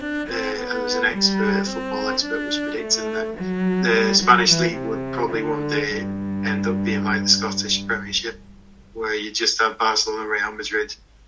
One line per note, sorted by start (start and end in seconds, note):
0.00 0.28 D4
0.29 0.56 C4
0.56 1.12 B3
1.13 1.66 G3
1.66 2.21 C4
2.21 2.77 D4
2.77 3.33 A3
3.39 3.90 F#3
3.90 4.19 G3
4.21 4.49 F#3
4.49 4.71 E3
4.71 5.27 C3
5.33 5.89 D3
5.89 8.13 G2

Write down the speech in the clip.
uh, there was an expert, a football expert, was predicting that the Spanish league would probably one day end up being like the Scottish Premiership, where you just have Barcelona and Real Madrid